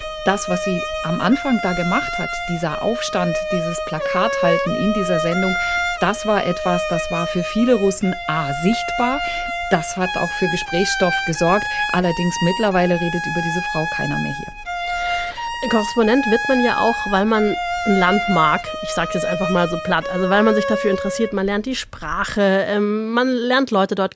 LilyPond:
\new Staff \with { instrumentName = "violin" } { \time 4/4 \tempo 4 = 90 dis''2 f''2 | dis''2 cis''4 dis''4 | f''4 dis''2. | f''2. gis''4 |
g''4 gis''4 ais''4 gis''4~ | gis''2 f''4 ais''4 | gis''2 f''2 | dis''2 cis''2 | }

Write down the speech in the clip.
das, was sie am Anfang da gemacht hat, dieser Aufstand, dieses Plakathalten in dieser Sendung, das war etwas, das war für viele Russen A sichtbar. Das hat auch für Gesprächsstoff gesorgt. Allerdings mittlerweile redet über diese Frau keiner mehr hier. Korrespondent wird man ja auch, weil man ein Land. Ich sage jetzt einfach mal so platt. Also weil man sich dafür interessiert, man lernt die Sprache, ähm, man lernt Leute dort